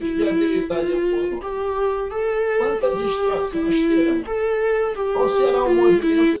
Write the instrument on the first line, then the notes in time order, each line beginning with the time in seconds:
viola
0.01 E4
0.70 F4
1.41 G4
2.10 A4
2.81 G4
3.52 E4
4.26 A4
4.95 G4
5.65 F4
6.02 E4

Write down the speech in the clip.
de viabilidade econômica? Quantas extrações terão? Qual será o movimento